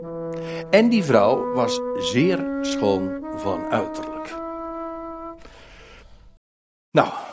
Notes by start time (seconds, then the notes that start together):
0.00 E3
1.07 B3
2.14 C#4
3.21 D#4
4.29 E4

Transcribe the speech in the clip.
En die vrouw was zeer schoon van uiterlijk. Nou,